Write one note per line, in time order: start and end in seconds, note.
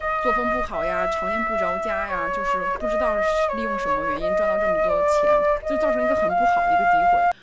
0.00 0.68 D#5
0.72 2.07 E5
2.07 2.77 C#5
2.79 3.48 D#5
3.48 4.18 C#5
4.19 4.88 D#5
4.88 5.58 D5
5.62 6.29 D#5
6.29 7.32 F5